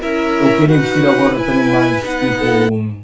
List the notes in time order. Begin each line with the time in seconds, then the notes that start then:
0.00 C#4 E4 A#4 E5
0.65 D#4 F#4 B4 F#5
1.34 E4 G#5
2.03 B3 D#4 F#5
2.39 A4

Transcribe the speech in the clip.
Eu quero investir agora também mais tipo